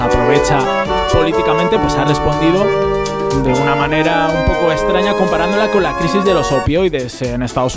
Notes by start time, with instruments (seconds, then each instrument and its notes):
0.00 tuba B3, trombone D4, saxophone F#4, violin B4
0.22 tuba A3
0.44 tuba G3, saxophone G4
0.64 trombone E4, violin C#5
0.84 tuba F#3, trombone F#4, saxophone A4, violin D5
1.09 tuba G3, saxophone B4
1.29 tuba A3, trombone E4, saxophone A4, violin C#5
1.71 tuba D3, trombone F#4, violin D5
2.58 tuba G3, trombone G4, saxophone A#4
3.46 tuba A#3, trombone D4, violin F5
3.87 tuba D#4, trombone D#4, violin G5
4.11 tuba D4
4.31 tuba C4, saxophone C5
4.53 tuba A#3
4.75 tuba G#3
4.96 violin G#5
5.83 tuba C#4, trombone F4, saxophone C#5
6.03 tuba C4
6.23 tuba A#3, trombone F#4, violin A#5